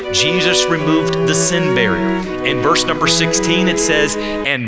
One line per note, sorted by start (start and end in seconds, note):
0.00 0.74 B3
0.00 0.76 F#4
0.00 1.51 B4
0.00 0.77 D5
0.77 1.52 E3
0.77 1.47 G4
0.77 2.25 C#5
1.47 2.26 F#3
1.47 1.84 F#4
1.47 2.25 A#4
1.87 2.23 E4
2.23 2.97 D#4
2.23 2.99 F#4
2.23 4.45 B4
2.29 3.00 B2
2.99 3.34 E3
2.99 4.10 E4
2.99 4.45 G#4
3.34 3.71 F#3
3.74 4.45 G#3
4.10 4.45 D#4